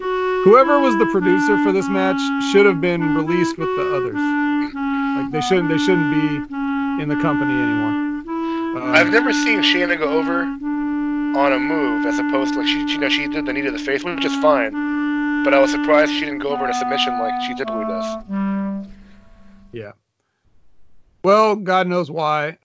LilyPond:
\new Staff \with { instrumentName = "clarinet" } { \time 4/4 \tempo 4 = 102 fis'4 e'4 d'4 cis'4~ | cis'4 d'8 e'8 fis'4 d'4 | cis'4 b8 d'4. cis'4 | d'2 e'4 d'4~ |
d'4 cis'4 d'2~ | d'1 | cis'4 d'2. | b2 a4 g4 | }